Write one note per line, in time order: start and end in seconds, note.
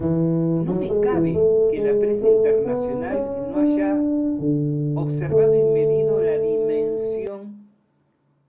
0.00 0.66 E3
0.67 0.88 F#3
0.88 1.10 G#3
1.11 1.33 E3
1.33 1.76 A3
1.76 2.20 G#3
2.22 2.65 A3
2.65 3.09 B3
3.09 3.53 C#4
3.53 4.39 D4
4.39 5.27 D3
5.30 7.27 A3